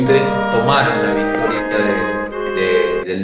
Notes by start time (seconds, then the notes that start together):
0.00 G3 A#3 A#4 D#5
0.78 D#3 D#4 G#4
1.15 G4
1.50 G#3 G#4 C5
2.29 F#4 G#4 C5